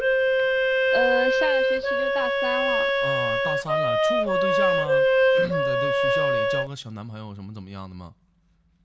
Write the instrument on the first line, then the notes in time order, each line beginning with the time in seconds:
clarinet
0.00 C5
1.82 C#5
3.66 D#5
4.25 C#5
4.85 C5
5.49 C#5